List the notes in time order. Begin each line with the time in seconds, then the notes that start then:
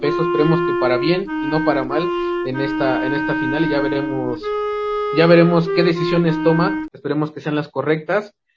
0.00 F4
1.24 D#4
1.87 F4
2.50 D#4
4.40 G#4
5.64 G4
5.93 F4
6.23 D#4